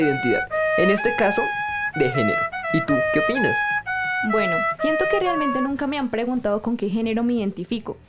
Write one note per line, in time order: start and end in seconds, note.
0.00 0.48 F#5
0.50 0.97 D#5
0.97 1.92 G#5
1.93 2.13 F#5
2.13 2.49 E5
2.52 2.63 F#5
2.63 2.86 E5
2.87 3.34 D#5
3.34 3.82 G#5
3.85 4.29 F#5
4.29 4.76 E5
4.79 5.24 D#5
5.24 5.72 C#5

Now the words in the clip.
identidad, en este caso, de género. ¿Y tú qué opinas? Bueno, siento que realmente nunca me han preguntado con qué género me identifico.